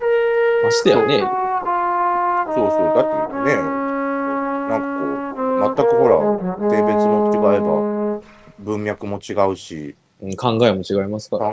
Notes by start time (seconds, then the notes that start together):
0.00 A#4
0.85 G#4
1.20 F#4
1.64 F4
2.46 D#4
3.29 C#4
5.35 C4
5.77 A#3
6.18 G#3
6.38 F#3
6.58 G#3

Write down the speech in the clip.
ましてやね。そうそう、だってね、なんかこう、全くほら、性別も違えば、文脈も違うし、うん考えも違いますから。